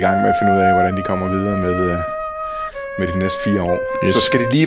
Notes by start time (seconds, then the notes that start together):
0.00 F5
0.89 D#5
2.73 C#5
3.67 C5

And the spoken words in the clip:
gang med at finde ud af, hvordan de kommer videre med, øh, med de næste fire år. Yes. Så skal de lige